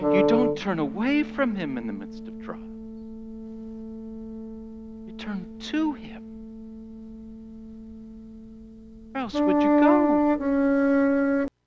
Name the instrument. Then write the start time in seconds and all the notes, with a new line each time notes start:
bassoon
0.00 D3
0.54 A3
9.32 D4
10.38 C#4